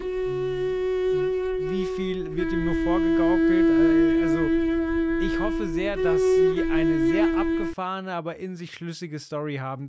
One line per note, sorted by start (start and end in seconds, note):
0.00 2.37 F#4
2.37 5.93 E4
5.95 6.54 F#4
6.55 7.73 E4